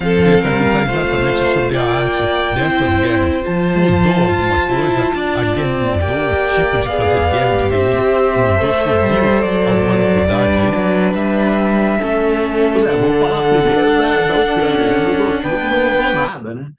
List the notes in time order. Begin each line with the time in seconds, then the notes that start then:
0.00 F3 C4 A4 F5
0.42 G3 A#4
0.86 A3 F4 C5
1.72 A#3 D5 G5
2.56 C4 E4 C5
3.42 F3 F4 A5
4.28 F4
4.69 E4
5.14 D4 D5
5.56 C4
5.99 A#3 G4 G5
6.85 B3 G#4 F5
7.29 G4
7.69 C4 C5 E5
8.56 A3 A4
9.00 G3
9.42 F#3 D5
10.28 G3 D4 B4
10.74 F#3
11.13 G3 E5
11.98 A3 C#4 A4
12.85 D3 D4 F#5
13.73 D4
14.60 C#4
15.42 B3 B4 G5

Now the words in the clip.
Eu queria perguntar exatamente sobre a arte dessas guerras. Mudou alguma coisa? A guerra mudou? O tipo de fazer guerra e de guerrilha mudou? Você ouviu alguma novidade aí? Pois é, vamos falar primeiro da, da Ucrânia, né? Mudou tudo e não mudou nada, né?